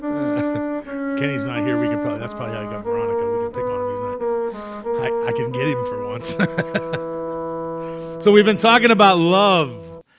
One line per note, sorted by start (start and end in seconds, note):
0.00 0.83 D4
0.85 1.52 C#4
1.52 2.19 D4
2.19 2.83 G#3
2.83 3.50 A#3
3.52 4.18 B3
4.18 4.51 A#3
4.51 4.83 G#3
4.83 5.49 A#3
5.50 6.16 B3
6.18 10.01 E3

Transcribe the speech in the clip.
Kenny's not here. We can probably that's probably how I got Veronica. We can pick on him. He's not. I, I can get him for once. so we've been talking about love.